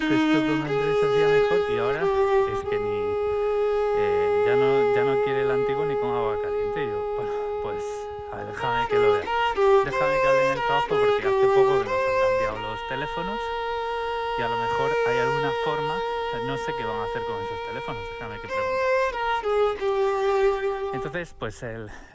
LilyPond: \new Staff \with { instrumentName = "violin" } { \time 4/4 \tempo 4 = 91 dis'4 gis'2 g'4 | gis'1~ | gis'1~ | gis'4 ais'8 gis'8 ais'8 g'8 c''4 |
ais'8 gis'8 g'4 c''4 ais'4~ | ais'1~ | ais'1 | c''4 ais'8 gis'8 g'2 | }